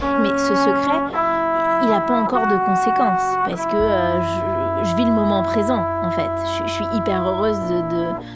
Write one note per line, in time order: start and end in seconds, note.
0.00 1.13 C#4
1.13 2.30 E4
2.33 3.51 F#4
3.51 8.22 E4